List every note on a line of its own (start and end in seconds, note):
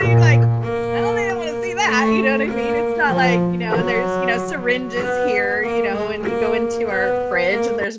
0.02 0.63 A#2
0.63 1.87 A#3
1.87 2.49 A3
2.49 3.09 A#3
3.09 3.72 F3
3.75 5.00 F#3
5.02 5.63 B3
5.63 5.93 A#3
5.93 6.24 G#3
6.26 6.89 A#3
6.89 7.50 B3
7.50 7.82 A#3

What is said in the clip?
And you're like I don't think I want to see that. You know what I mean? It's not like, you know, and there's, you know, syringes here, you know, and you go into our fridge and there's